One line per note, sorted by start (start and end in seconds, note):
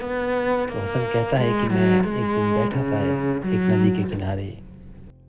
0.00 0.68 B3
0.68 1.36 A#3
1.37 1.70 G#3
1.70 2.03 F#3
2.03 2.71 G#3
2.73 3.41 C#3
3.42 4.10 F#3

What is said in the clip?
तो हसन कहता है कि मैं एक दिन बैठा था एक नदी के किनारे।